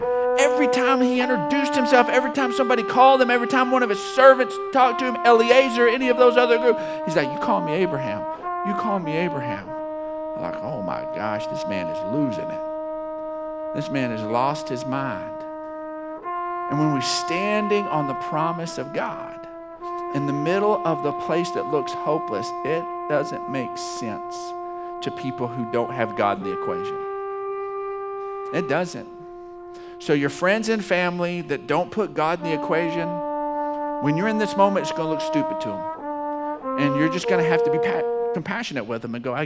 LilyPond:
\new Staff \with { instrumentName = "trombone" } { \time 4/4 \tempo 4 = 50 b4 d'4 g'2 | f'4 dis'4 d'8 dis'8 f'8 d'8 | dis'1~ | dis'4. f'2 e'8~ |
e'8 f'2.~ f'8~ | f'2 g'2 | f'2. d'4~ | d'4 dis'4 d'8 c'8 ais4 | }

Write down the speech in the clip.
every time he introduced himself, every time somebody called him, every time one of his servants talked to him, Eliezer, any of those other groups, he's like, You call me Abraham. You call me Abraham. I'm like, Oh my gosh, this man is losing it. This man has lost his mind. And when we're standing on the promise of God, in the middle of the place that looks hopeless, it doesn't make sense to people who don't have God in the equation. It doesn't. So, your friends and family that don't put God in the equation, when you're in this moment, it's going to look stupid to them. And you're just going to have to be pa- compassionate with them and go, I